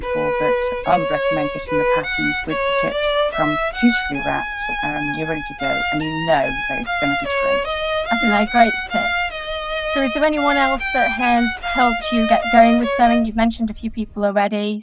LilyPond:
\new Staff \with { instrumentName = "violin" } { \time 4/4 \tempo 4 = 145 b'2 cis''2 | b'4 fis''4 cis''4 d''4 | e''4 fis''4 gis''2~ | gis''4. f''4 ais''4 gis''8~ |
gis''8 f''4 cis''4 dis''4 f''8~ | f''8 fis''4 f''4 dis''4.~ | dis''4 f''4 g''4 gis''8 fis''8 | f''4 dis''4 f''8 dis''8 cis''8 dis''8 | }